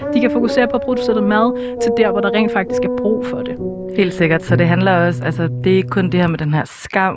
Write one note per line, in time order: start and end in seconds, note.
0.00 0.43 D4
0.46 0.90 C#4
0.90 1.77 B3
1.77 2.66 A#3
2.68 3.58 B3
3.58 4.47 F#3
4.48 6.27 B2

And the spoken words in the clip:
De kan fokusere på at producere mad til der, hvor der rent faktisk er brug for det. Helt sikkert. Så det handler også, altså det er ikke kun det her med den her skam